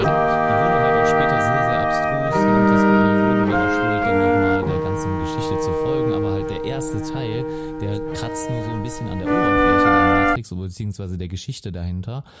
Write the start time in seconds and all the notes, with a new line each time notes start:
0.00 D#3 A#3 G4 D#5
2.31 G3 D#4 A#4
3.48 G#3 C5 F5
4.03 A#3 D4 A#4
4.62 D#3 D#4 G5
8.11 D#4
9.22 B3 D4 D5
9.83 F5